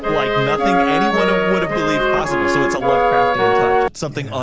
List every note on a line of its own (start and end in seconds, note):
0.00 0.57 G#3
0.00 1.11 G#4
0.00 0.58 C5
0.00 0.57 D#5
0.57 1.10 C#4
0.57 1.69 C#5
0.57 0.84 F5
0.84 1.12 F#5
1.10 1.66 F#3
1.10 1.68 A#4
1.17 2.21 D#5
1.68 2.24 G#3
1.68 1.95 G#4
1.68 2.22 C5
1.95 2.23 F#4
2.21 2.79 C#3
2.21 2.80 F4
2.21 2.78 G#4
2.21 2.77 C#5
2.80 3.36 B3
2.80 3.34 G#4
2.80 3.88 C#5
2.80 3.35 F5
3.34 3.88 A#3
3.34 3.88 F#4
3.34 3.88 F#5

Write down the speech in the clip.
Like nothing anyone would have believed possible. So it's a lovecraftian touch. It's something yeah.